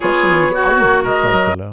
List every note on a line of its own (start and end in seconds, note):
0.00 0.78 B3
0.00 0.52 F4
0.00 0.51 G#4
0.00 1.03 C#5
0.52 1.54 F#4
0.52 1.03 F#4
0.78 1.04 A#3
1.03 1.30 G#3
1.03 1.54 A#4
1.03 1.54 D#5
1.31 1.54 F#3